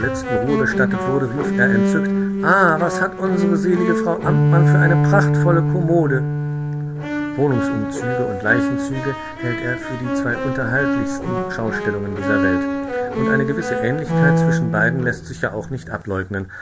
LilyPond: \new Staff \with { instrumentName = "double bass" } { \time 4/4 \tempo 4 = 128 c'8 b8 a8 g8 fis4 g4~ | g2 fis4 g4 | a4 d2.~ | d2. d'4 |
cis'4 b4 cis'4 dis'4 | e'4 dis'8 cis'8 c'4 cis'4 | fis4 gis4 cis'4. b8 | a4 b4 e2 | }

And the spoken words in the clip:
letzten Ruhe bestattet wurde, rief er entzückt Ah, was hat unsere selige Frau Amtmann für eine prachtvolle Kommode. Wohnungsumzüge und Leichenzüge hält er für die zwei unterhaltlichsten Schaustellungen dieser Welt. Und eine gewisse Ähnlichkeit zwischen beiden lässt sich ja auch nicht ableugnen,